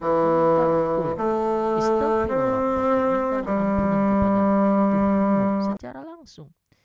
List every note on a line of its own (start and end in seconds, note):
0.01 1.16 E3
1.17 2.28 A3
2.28 3.43 C4
3.45 5.76 G3